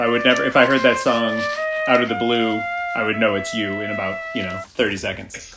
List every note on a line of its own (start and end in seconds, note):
0.00 0.52 D5
0.54 1.05 C5
1.06 1.55 D5
1.55 2.07 D#5
2.08 3.11 F5
3.12 4.64 E5